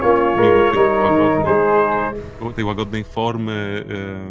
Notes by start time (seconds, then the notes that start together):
0.00 A#3 C#4 F4 C#5
0.36 G#3 A#4
0.73 G3 D#4 A#4
1.06 D#3
1.43 G#3 G#4 C5